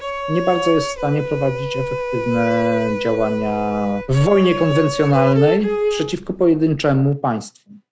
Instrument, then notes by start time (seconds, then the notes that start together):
violin
0.00 C#5
0.96 B4
4.13 C#5
5.12 B4
5.35 A4
5.63 G#4